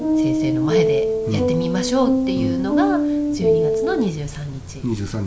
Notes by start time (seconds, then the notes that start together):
0.00 D#4
0.67 A3
1.37 B3
2.03 C4
2.68 D4
3.41 A3